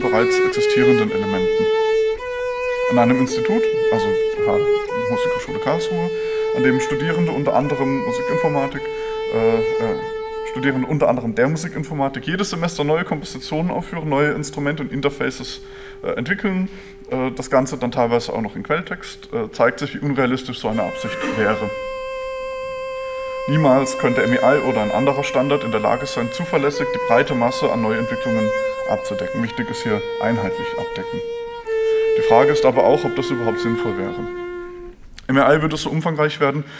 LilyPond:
\new Staff \with { instrumentName = "violin" } { \time 4/4 \tempo 4 = 55 fis'8 gis'8 a'4 b'4 a'4 | gis'8 b'8 a'2 b'4 | a'2 g'2~ | g'1~ |
g'2. c''4~ | c''1~ | c''8 b'8 c''2 ais'4~ | ais'4 a'4 f'2 | }